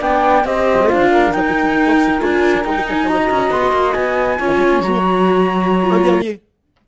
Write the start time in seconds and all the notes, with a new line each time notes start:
0.00 B3 D4 D5 G5
0.44 C4 G4 C5 D#5
0.86 D4 F4 F5
1.10 A#4
1.32 D#4 G5
2.18 D4 F4 G#5
2.64 D#4 G5
2.86 G#5
3.06 F#4 D#5 A#5
3.30 C#4
3.50 B3 C6
3.72 A#3
3.93 B3 G#5
4.38 C#4 F4 C#5
4.82 F#3 F#4 A#5
5.82 F4